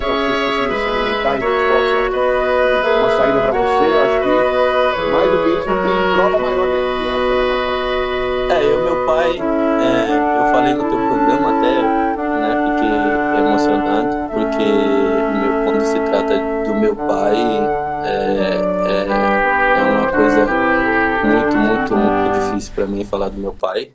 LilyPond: <<
  \new Staff \with { instrumentName = "flute" } { \time 4/4 \tempo 4 = 85 e''2. dis''4 | e''4 fis''8 e''8 dis''4 cis''4~ | cis''4 dis''2.~ | dis''4~ dis''16 e''4 fis''4 a''8.~ |
a''8. g''8 fis''2~ fis''8.~ | fis''16 e''2.~ e''8. | fis''2 d''4 b'4 | c''4 b'8 a'4. g'4 | }
  \new Staff \with { instrumentName = "oboe" } { \time 4/4 cis''4 b'4 cis''4 b'4~ | b'4 cis''4 b'2 | ais'4 b'2.~ | b'4~ b'16 a'2~ a'8.~ |
a'1~ | a'1~ | a'2. g'4~ | g'8 fis'8 g'4. fis'8 d'4 | }
  \new Staff \with { instrumentName = "clarinet" } { \time 4/4 gis'2 fis'2 | gis'4 fis'2 gis'4 | fis'1~ | fis'4~ fis'16 e'4 d'4 e'8 d'16~ |
d'16 e'4 d'2~ d'8.~ | d'16 cis'2.~ cis'8. | d'1 | c'8 d'8 e'4 d'8. c'16 b4 | }
  \new Staff \with { instrumentName = "bassoon" } { \time 4/4 cis'4 gis4 ais4 b4 | ais8 gis8 ais4 b4 e4 | fis4 b,2.~ | b,16 b4 cis'4 d'4~ d'16 cis'8~ |
cis'4~ cis'16 d'4 d4.~ d16~ | d16 a2.~ a8. | d2 fis4 g8 b8 | e8 d8 c4 d4 g,4 | }
>>